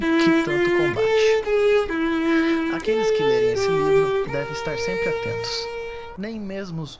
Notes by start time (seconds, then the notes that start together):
0.01 E4
0.47 F4
0.96 A4
1.44 G#4
1.89 E4
2.85 A4
3.54 G4
4.28 A#4